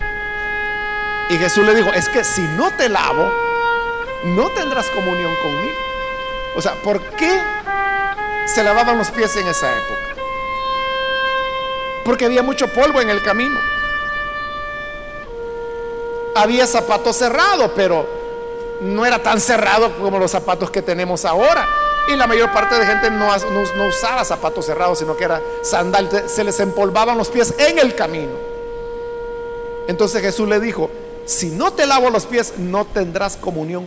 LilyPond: \new Staff \with { instrumentName = "oboe" } { \time 4/4 \tempo 4 = 59 gis'2. ais'4 | c''2. gis'8 g'8 | gis'4 cis''4 c''2 | d''2. ais'4~ |
ais'1~ | ais'4 d''4 g'4 c''4 | ais'1~ | ais'1 | }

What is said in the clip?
Y Jesús le dijo, es que si no te lavo, no tendrás comunión conmigo. O sea, ¿por qué se lavaban los pies en esa época? Porque había mucho polvo en el camino había zapatos cerrados, pero no era tan cerrado como los zapatos que tenemos ahora. Y la mayor parte de gente no, no, usaba zapatos cerrados, sino que era sandal. Se les empolvaban los pies en el camino. Entonces Jesús le dijo, si no te lavo los pies, no tendrás comunión